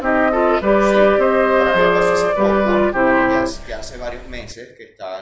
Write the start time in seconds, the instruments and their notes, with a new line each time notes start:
0.00 bassoon C4, clarinet D#4, oboe G4, flute D#5
0.31 clarinet F4, oboe A4
0.61 bassoon G3, clarinet G4, oboe B4, flute D5
1.17 bassoon C4, oboe C5, flute D#5
1.74 bassoon F3, clarinet G#4, flute D5
2.35 bassoon G3, clarinet G4, oboe B4
2.64 clarinet F4
2.92 bassoon C3, clarinet E4, oboe G4, flute C5